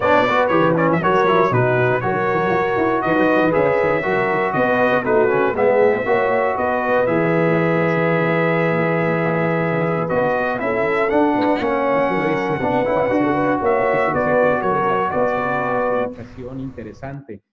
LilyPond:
<<
  \new Staff \with { instrumentName = "trumpet" } { \time 4/4 \tempo 4 = 119 d''4 cis''8 d''16 e''16 cis''4 b'4 | cis''2 dis''4 e''4~ | e''4 dis''4 b'4 e''4~ | e''4 dis''4 e''2~ |
e''1 | dis''4 e''4 fis''2~ | fis''2. e''4 | d''4 cis''4 d''2 | }
  \new Staff \with { instrumentName = "horn" } { \time 4/4 cis''8 b'4. ais'4 fis'4 | ais'2 b'2 | ais'4 b'4 fis'4 gis'4 | cis''4 b'2.~ |
b'1~ | b'4 a'4. b'8 cis''4 | ais'4 b'4~ b'16 a'16 b'8 cis''4 | b'4 ais'4 b'2 | }
  \new Staff \with { instrumentName = "trombone" } { \time 4/4 d'8 fis'8 g'8 cis'8 fis'8 e'8 dis'4 | fis'2. gis'4 | fis'2 dis'8 cis'8 b4 | fis'2 gis'2~ |
gis'1 | fis'4 e'4 d'4 cis'4~ | cis'4 d'8 e'8 fis'2~ | fis'1 | }
  \new Staff \with { instrumentName = "tuba" } { \time 4/4 b4 e4 fis4 b,4 | fis4 fis'8 e'8 dis'4 cis'4 | fis4 b4 a4 gis4 | ais4 b4 e2~ |
e1 | b4 cis'4 d'4 ais4 | fis4 b8 cis'8 d'4 ais4 | b4 fis4 b2 | }
>>